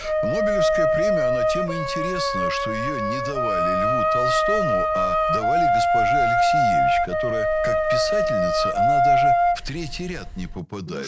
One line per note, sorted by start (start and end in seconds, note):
0.00 1.67 D#5
1.67 3.33 C#5
3.33 5.39 D#5
5.39 7.06 F5
7.08 8.73 D#5
8.73 9.57 F5